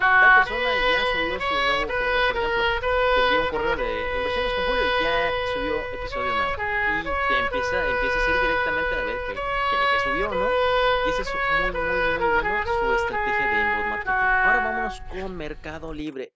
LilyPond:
\new Staff \with { instrumentName = "oboe" } { \time 4/4 \tempo 4 = 128 fis'4 b'2 cis''4 | b'4 ais'4 b'4. ais'8 | b'1~ | b'4 cis''4 gis'4 cis''4 |
b'1 | cis''2 b'2 | cis''4 b'4 ais'8 gis'8 ais'4 | gis'2 fis'2 | }